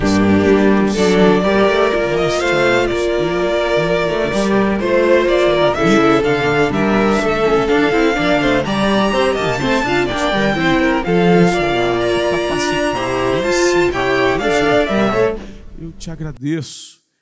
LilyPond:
<<
  \new Staff \with { instrumentName = "violin" } { \time 4/4 \tempo 4 = 125 g'2 d''2~ | d''8 dis''8 f''4 d''2~ | d''2 c''4 d''4 | e''4 f''4 e''2 |
f''2 ais''4. a''8~ | a''4 g''2 f''4~ | f''4 ais''2. | a''4 g''4 f''4 e''4 | }
  \new Staff \with { instrumentName = "violin" } { \time 4/4 d'2 a'4 ais'4~ | ais'4 c''4 ais'2~ | ais'2 c''4. ais'8 | a'2 ais'4 a'4~ |
a'4 d''8 c''8 d''4 c''8 dis''8 | c''8 f''8 d''4 c''8 ais'8 a'4 | d''2. c''4~ | c''4 cis''4 d''4. cis''8 | }
  \new Staff \with { instrumentName = "viola" } { \time 4/4 ais2 d'4 g'4 | f'1~ | f'4 g'4 f'2 | e'4 d'2~ d'8 cis'8 |
d'8 e'8 d'4 g'2 | c'8 f'8 d'8 ais'8 e'4 f'4~ | f'2. g'4 | f'4 g'4 a'4 ais'8 a'8 | }
  \new Staff \with { instrumentName = "cello" } { \time 4/4 g,4 g4 fis4 g8 a8 | ais4 a4 ais2~ | ais8 a8 g4 a4 ais4 | cis4 d4 g4 a4 |
d'8 c'8 ais8 a8 g4 c'8 ais8 | a8 d'8 ais8 g8 c'4 f4 | ais2 d'4 e'4 | f'4 e'4 d'4 g8 a8 | }
>>